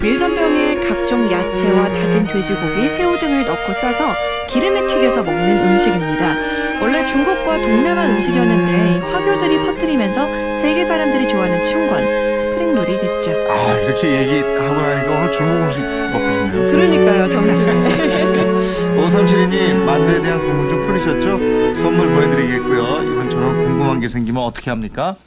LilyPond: <<
  \new Staff \with { instrumentName = "violin" } { \time 4/4 \tempo 4 = 80 cis''2. fis''4 | f''2 dis''4 f''4 | g''2 gis''2 | ais''4 gis''2.~ |
gis''4 dis''2 e''4~ | e''4 fis''4 cis''8 d''8 cis''4~ | cis''4. b'8 a'4 b'4~ | b'8 a'8 gis'4 fis'4 gis'4 | }
  \new Staff \with { instrumentName = "violin" } { \time 4/4 gis'4 ais'2 dis''4~ | dis''4 d''4 c''4 ais'4~ | ais'4 c''2 cis''4~ | cis''4 c''2.~ |
c''2. cis''4~ | cis''4. b'8 a'4 gis'4 | fis'4 gis'4 fis'2 | e'8 dis'8 e'4 fis'4. e'8 | }
  \new Staff \with { instrumentName = "viola" } { \time 4/4 f'2 fis'8 gis'8 ais'4~ | ais'2 g'4 f'4 | dis'2 f'2 | g'4 dis'2.~ |
dis'4 gis'2.~ | gis'4 cis'4 fis'4 cis'8 b8 | a4 gis4 cis'4 fis4 | b1 | }
  \new Staff \with { instrumentName = "cello" } { \time 4/4 cis'8 c'8 ais8 gis8 fis8 f8 dis4 | ais2 c'4 d'4 | dis'8 d'8 c'8 ais8 gis8 g8 f4 | dis4 gis2.~ |
gis2. cis'4~ | cis'8 b8 a8 gis8 fis4 f4 | fis4 f4 fis8 e8 dis8 cis8 | b,4 e4 dis4 e4 | }
>>